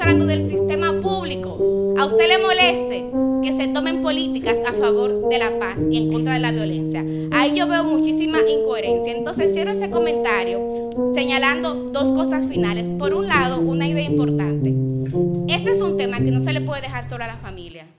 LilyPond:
\new Staff \with { instrumentName = "tuba" } { \time 4/4 \tempo 4 = 115 g,4 g4 fis4 g4 | a4 b4 c'2~ | c'8 ais8 gis4 ais4 dis4~ | dis2 d'4 dis'4 |
a4 ais4 g4 ais4~ | ais4 b2 c'4 | f4 g8 f8 e4 d4 | c4 f4 g4 c4 | }